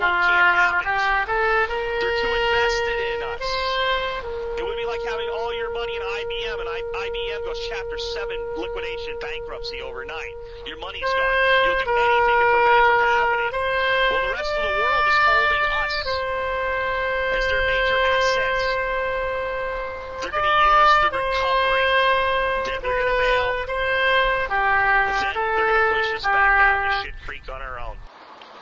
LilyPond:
\new Staff \with { instrumentName = "oboe" } { \time 4/4 \tempo 4 = 71 f'4 g'8 a'8 ais'2 | c''4 ais'2.~ | ais'1~ | ais'4 c''4 ais'2 |
c''4 d''2 c''4~ | c''1 | d''4 c''2 b'4 | c''4 g'4 a'4 g'4 | }